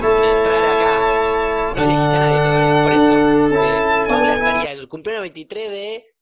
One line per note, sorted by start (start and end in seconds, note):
0.00 1.76 A3
0.00 1.76 E4
0.00 1.75 C#5
0.00 1.74 A5
1.74 2.92 D3
1.74 3.51 D4
1.74 4.66 A4
1.74 3.49 F#5
2.92 3.50 D4
3.49 4.08 C#4
3.49 4.08 E4
3.49 4.05 A5
4.05 4.66 B3
4.05 4.37 D4
4.05 4.63 G#5
4.38 4.66 E4